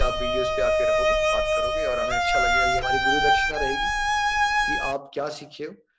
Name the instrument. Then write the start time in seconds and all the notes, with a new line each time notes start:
violin
0.00 D#5
2.10 F5
2.82 G5
3.54 G#5